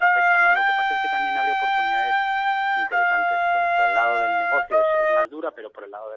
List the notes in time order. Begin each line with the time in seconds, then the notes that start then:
0.00 F5
0.55 G5
2.91 F5
4.71 D#5